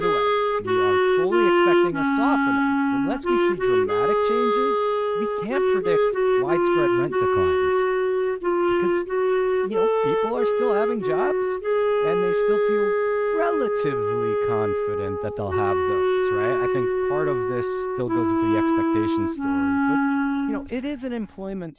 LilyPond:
\new Staff \with { instrumentName = "clarinet" } { \time 4/4 \tempo 4 = 93 gis'4 fis'4 f'4 cis'4~ | cis'4 f'8 fis'8 gis'2~ | gis'8 fis'8 gis'8 fis'8 f'4 fis'4~ | fis'4 f'4 fis'4 a'4 |
gis'4 fis'4 gis'2~ | gis'1 | fis'1 | e'2 cis'2 | }